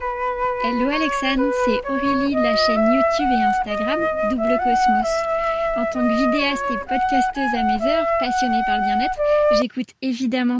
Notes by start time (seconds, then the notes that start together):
0.00 B4
0.90 C#5
1.36 B4
1.83 C#5
2.32 D#5
2.75 E5
3.18 F#5
3.66 D#5
4.37 E5
4.58 F#5
5.02 E5
5.94 D#5
6.38 C#5
6.86 F#5
7.34 G#5
7.54 F#5
7.79 E5
8.24 F#5
9.16 D5